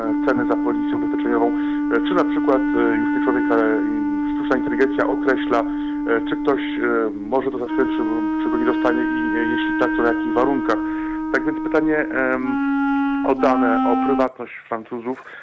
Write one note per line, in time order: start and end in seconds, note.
0.00 7.62 D4
7.64 12.40 D#4
12.40 13.34 C#4
13.34 14.28 C4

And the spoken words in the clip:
ceny za polisę ubezpieczeniową, e, czy na przykład już nie człowiek, ale sztuczna inteligencja określa, czy ktoś może kredyt, czy, czy go nie dostanie i jeśli tak, to na jakich warunkach. Tak więc pytanie o dane, o prywatność Francuzów,